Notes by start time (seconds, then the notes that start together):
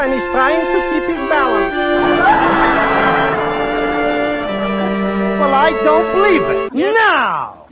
0.00 F4 C5 A5
1.12 E4 G4 C#5 G5
1.69 D4 F4 D5
2.24 C#4 E4 E5 A5
2.80 A4 G5
3.34 D4 D5 F5
4.47 G3 A#4 E5
5.58 A3 A4 C#5
6.16 G4